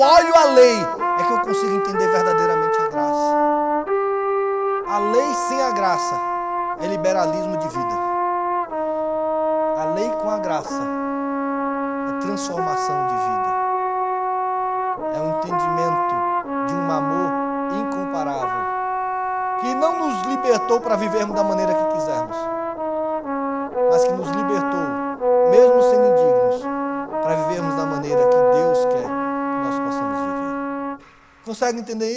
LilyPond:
\new Staff \with { instrumentName = "trombone" } { \time 4/4 \tempo 4 = 62 e'4 f'8 g'8 a'4 d'4 | g'4 f'2 dis'4 | f'4 dis'2 cis'4~ | cis'4 fis'2~ fis'8 dis'8 |
f'4 cis'2 fis'4~ | fis'4. e'8 dis'4 e'8 dis'8 | cis'8 b8 cis'4 b4. cis'8 | dis'8 cis'8 b4 cis'2 | }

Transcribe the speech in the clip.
olho a lei, é que eu consigo entender verdadeiramente a graça. A lei sem a graça é liberalismo de vida. A lei com a graça é transformação de vida. É um entendimento de um amor incomparável, que não nos libertou para vivermos da maneira que quisermos, mas que nos libertou, mesmo sendo indignos, para vivermos da maneira que Deus quer que nós possamos viver. Consegue entender